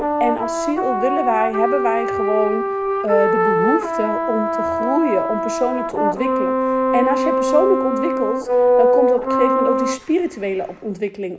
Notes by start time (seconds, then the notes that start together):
0.00 D4
0.38 E4
0.76 F#4
1.53 G4
3.08 A4
3.82 E4
5.95 D4
6.15 C4
8.44 B3
9.22 C4